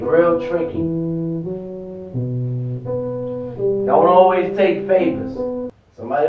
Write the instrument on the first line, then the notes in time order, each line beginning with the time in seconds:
tuba
0.01 B3
0.73 E3
1.44 F#3
2.13 B2
2.85 B3
3.57 G3
4.99 C4
5.36 B3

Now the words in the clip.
real tricky. Don't always take favors. Somebody